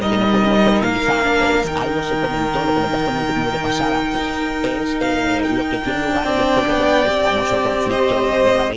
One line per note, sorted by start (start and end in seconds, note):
0.00 0.83 G3
0.00 1.22 D#4
0.00 6.24 A#4
0.00 0.81 D#5
0.81 1.64 A#3
0.81 1.65 F5
1.22 1.64 D4
1.64 4.14 D#3
1.64 6.22 D#4
1.64 4.99 G5
4.16 5.82 D#4
4.99 5.41 F5
5.42 7.90 G5
5.84 6.23 D4
6.22 6.65 C4
6.22 7.05 D4
6.22 7.89 D5
6.66 7.07 B3
7.05 8.73 C4
7.05 8.71 G4
7.89 8.72 C5
7.89 8.73 D#5